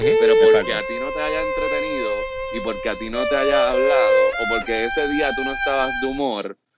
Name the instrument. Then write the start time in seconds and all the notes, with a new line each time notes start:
violin
0.01 A4
0.61 C5
3.13 D5
3.71 C5
4.32 F5
4.65 G5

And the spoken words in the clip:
pero porque a ti no te haya entretenido y porque a ti no te haya hablado o porque ese día tú no estabas de humor,